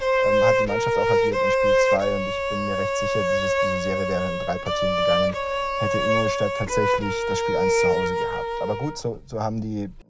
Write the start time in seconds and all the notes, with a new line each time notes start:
0.00 C5
0.67 A#4
1.32 C5
1.99 C#5
4.65 D5
5.33 C#5
6.68 B4
7.00 A#4